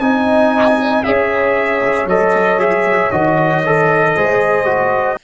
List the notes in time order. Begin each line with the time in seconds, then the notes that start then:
0.00 C4 D#4 D#5 G#5
1.03 C#4 G#4 C#5 E5
2.06 F#3 A4 D#5
2.59 G#4 E5
3.11 D#3 F#4 D#5
3.65 A4
4.16 G#3 G#4 C5
4.64 F#4